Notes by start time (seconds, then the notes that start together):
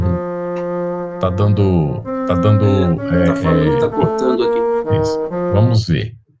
0.00 F3
2.03 C4
2.96 C#4
3.43 C4
3.64 A#3
3.90 A3
4.38 A#3
4.83 D#3
5.29 F3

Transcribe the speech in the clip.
Uhum. Tá dando. Tá dando. Está é, tá falando é, está cortando aqui. Isso. Vamos ver.